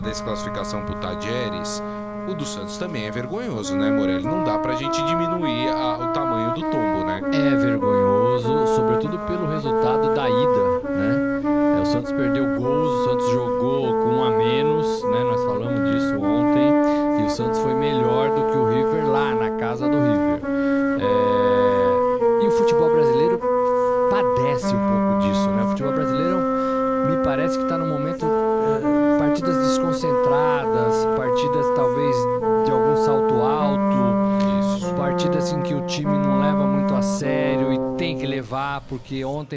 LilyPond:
\new Staff \with { instrumentName = "bassoon" } { \time 4/4 \tempo 4 = 50 gis2. cis'8 dis'8 | e'8 dis'8 e'8 dis'8 cis'8 b8 a8 gis8 | a8 b8 cis'8 d'8 cis'8 b4 a8~ | a8 b8 cis'8 d'4 a4.~ |
a8 d'8 cis'8 b4 ais4 b8~ | b8 g4 c'2 a8 | d'8 c'8 b8 a8 b4 a4 | g4 f4 g4 c4 | }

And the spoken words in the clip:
desclassificação pro Tajeres. O do Santos também é vergonhoso, né, Morelli? Não dá pra gente diminuir a- o tamanho do tombo, né? É vergonhoso, sobretudo pelo resultado da ida, né? É, o Santos perdeu gols, o Santos jogou com um a menos, né? Nós falamos disso ontem. E o Santos foi melhor do que o River lá na casa do River. É, E o futebol brasileiro padece um pouco disso, né? O futebol brasileiro é um- me parece que está num momento é, partidas desconcentradas, partidas talvez de algum salto alto, Isso. partidas em que o time não leva muito a sério e tem que levar, porque ontem